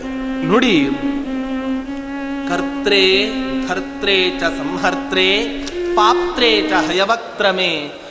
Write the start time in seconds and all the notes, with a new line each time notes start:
0.00 C4
0.62 C#4
1.24 C4
1.86 C#4
3.10 C4
3.73 C#4
5.71 F4
6.34 D#4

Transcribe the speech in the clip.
ನುಡಿ ಕರ್ತ್ರೆ ಧರ್ತ್ರೇ ಚ ಸಂಹರ್ತ್ರೆ, ಪಾತ್ರೆ ಚ ಹಯವಕ್ರಮೆ